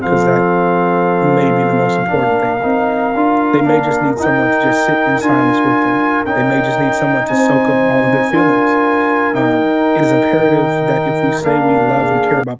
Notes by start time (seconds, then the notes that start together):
0.00 F3 C4 A4 F5
2.07 A#3 D4 A#4
2.62 C4 D#4
3.14 D4 F4
3.63 A#3 D4
4.18 D#4 G5
5.21 D4 F4 G#5
6.25 C#4 D#4 G5
7.27 C4 C5 G#5
8.30 D4 F4 A#4
9.34 D#4 G5
10.40 D#3
11.42 A#3 D4 F5
11.94 G#4